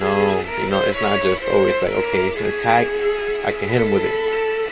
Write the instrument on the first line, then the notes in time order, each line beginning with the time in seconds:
violin
0.00 G#4
0.46 A#4
0.69 C5
0.92 C#5
1.40 C5
1.89 A#4
2.34 G#4
3.76 A4